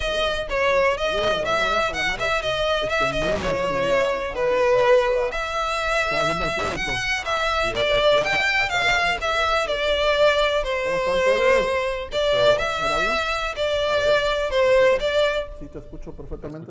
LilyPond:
\new Staff \with { instrumentName = "violin" } { \time 4/4 \tempo 4 = 124 dis''4 cis''4 dis''4 e''4 | fis''8 e''8 dis''4 e''8 dis''8 cis''4~ | cis''4 b'2 e''4~ | e''2 fis''4 e''4 |
d''4 g''4 f''4 e''4 | d''2 c''2~ | c''4 d''4 e''2 | d''2 c''4 d''4 | }